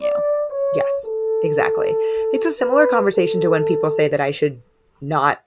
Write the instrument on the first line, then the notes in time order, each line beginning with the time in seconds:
horn
0.00 D5
0.50 C#5
1.03 A4
2.58 B4
3.13 A4